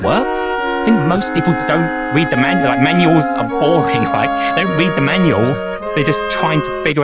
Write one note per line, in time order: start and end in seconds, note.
0.00 0.57 D#4
0.00 0.58 F#4
0.00 1.18 A#4
0.00 2.31 F#5
0.57 1.15 C#4
0.57 1.19 F4
1.17 2.32 C4
1.17 2.34 D#4
1.17 3.47 G#4
2.33 2.90 C#4
2.33 4.64 C#4
2.33 3.49 F5
2.90 3.48 C4
3.47 4.06 A#3
3.47 5.78 C#5
3.47 4.06 F#5
4.06 4.63 G#3
4.06 4.63 F5
4.63 5.78 F#3
4.63 5.80 A#4
4.63 6.93 D#5
5.78 6.93 G#3
5.78 6.33 G#4
5.78 6.93 C5
6.33 6.91 F#4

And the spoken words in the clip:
works? I think most people don't read the manual. Like manuals are boring, right? They don't read the manual. They're just trying to figure